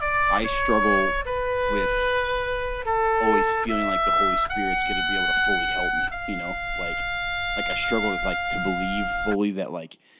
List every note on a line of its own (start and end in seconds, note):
0.00 0.41 D5
0.43 1.24 C#5
1.25 2.85 B4
2.85 3.66 A4
3.68 4.49 E5
4.49 6.11 F#5
6.11 9.35 F5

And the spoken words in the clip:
I struggle with always feeling like the Holy Spirit's going to be able to fully help me. You know, like like I struggle with like to believe fully that like